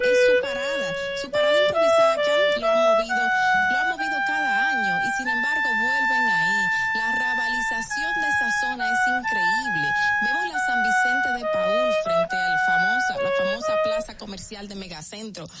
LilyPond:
\new Staff \with { instrumentName = "clarinet" } { \time 4/4 \tempo 4 = 137 b'4 cis''2 d''4 | e''4 d''4 e''4 fis''4~ | fis''4 g''2. | a''1~ |
a''2 gis''2 | fis''4 a''4 gis''2 | fis''2 dis''4. e''8 | fis''2 cis''4 dis''4 | }